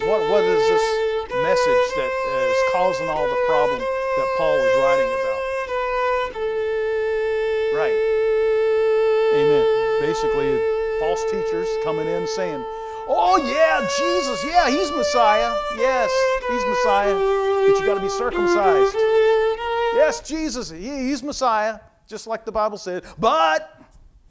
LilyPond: \new Staff \with { instrumentName = "violin" } { \time 4/4 \tempo 4 = 95 a'2 b'4 c''4~ | c''4 b'4 c''2~ | c''4 b'4 a'2~ | a'1~ |
a'1~ | a'4 cis''2 d''4~ | d''4 c''4 b'4 g'4~ | g'4 f'8 g'8 a'4 ais'4 | }